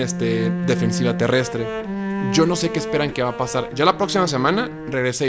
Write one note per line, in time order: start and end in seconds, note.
0.00 1.24 F3
1.25 1.56 A#3
1.56 1.84 A3
1.84 2.46 G3
2.47 3.08 A3
3.10 3.71 A#3
3.71 4.94 D#3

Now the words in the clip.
este, defensiva terrestre. Yo no sé qué esperan que va a pasar. Ya la próxima semana regresa